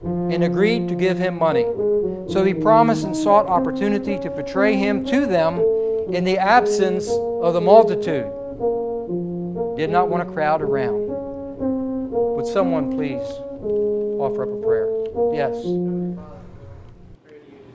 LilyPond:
\new Staff \with { instrumentName = "tuba" } { \time 4/4 \tempo 4 = 119 f2. ais8 gis8 | fis8 f8 dis4 dis'8 cis'8 c'4 | cis'4 c'4 cis'4 a4 | fis4 gis4 ais4 gis4 |
cis'4 ais4 f4 ais8 gis8 | fis4 gis4 cis'4 c'4 | ais4 c'4 cis'4 gis4~ | gis4 a4 ais4 f4 | }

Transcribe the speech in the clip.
and agreed to give him money. So he promised and sought opportunity to betray him to them in the absence of the multitude. Did not want a crowd around. Would someone please offer up a prayer? Yes. Heavenly Father, Lord, we pray to you